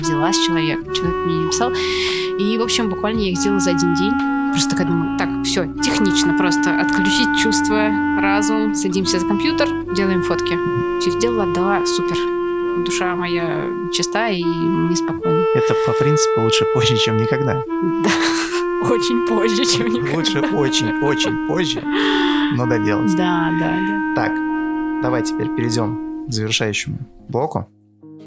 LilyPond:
\new Staff \with { instrumentName = "clarinet" } { \time 4/4 \tempo 4 = 73 e'4 fis'2. | cis'2. d'4~ | d'2. e'4 | f'1~ |
f'4. e'4 a'4.~ | a'4. e'4 f'4.~ | f'8 dis'2 d'4 dis'8~ | dis'1 | }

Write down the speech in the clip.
взяла с человека, человек мне не написал. И, в общем, буквально я их сделала за один день. Просто такая думаю, так, все, технично просто отключить чувства, разум, садимся за компьютер, делаем фотки. Все сделала, отдала, супер. Душа моя чиста и мне спокойно. Это по принципу лучше позже, чем никогда. Да, очень позже, чем никогда. Лучше очень-очень позже, но доделать. Да, да, да. Так, давай теперь перейдем к завершающему блоку.